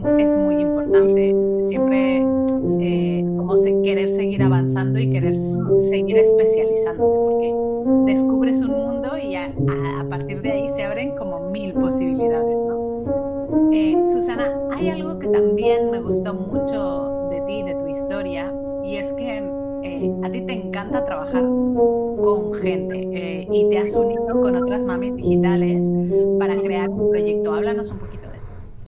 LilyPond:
\new Staff \with { instrumentName = "tuba" } { \time 4/4 \tempo 4 = 69 d'4 g4 c'4 f4 | g4 c4 f8 g8 a4 | ais4 c'4 cis'4 cis4 | cis'4. c'8 ais4 cis'8 dis'8 |
f'8 cis'8 fis8 gis8 ais8 fis8 cis'4~ | cis'2. fis4 | cis'8 b8 ais8 gis8 fis4 gis8 ais8 | b4 f4 g4 gis4 | }